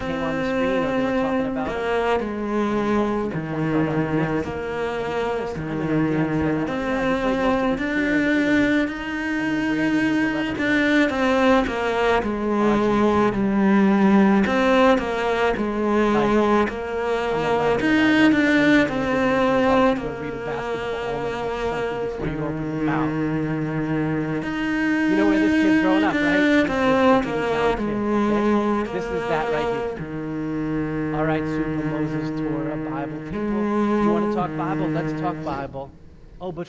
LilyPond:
\new Staff \with { instrumentName = "cello" } { \time 4/4 \tempo 4 = 54 c'4. ais8 gis4 dis4 | ais4 dis4 c'4 d'4 | dis'4. d'8 c'8 ais8 gis4 | g4 c'8 ais8 gis4 ais4 |
dis'8 d'8 c'4 ais2 | dis2 dis'4. d'8 | c'8 ais8 gis4 ais4 dis4~ | dis2 gis4 dis4 | }